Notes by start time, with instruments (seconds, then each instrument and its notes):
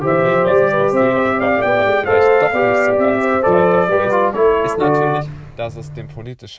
0.00 tuba E3, trombone G4, horn C5, trumpet E5
0.24 tuba F3
0.46 tuba G3, trumpet D5
0.71 horn B4
0.91 tuba C4, horn C5, trumpet E5
1.37 horn D5, trumpet F5
1.62 tuba B3, trumpet G5
1.86 tuba G#3
2.05 tuba A3, trombone A4, horn C5, trumpet F5
2.52 tuba B3, trombone G4, horn D5
2.97 tuba C4, trumpet E5
3.20 horn C5
3.42 tuba F3, trombone A4, trumpet D5
3.87 tuba G3, trombone G4, horn B4
4.11 trombone F4
4.33 tuba A3, trombone E4, horn A4, trumpet C#5
4.77 tuba D3, trombone F#4, trumpet D5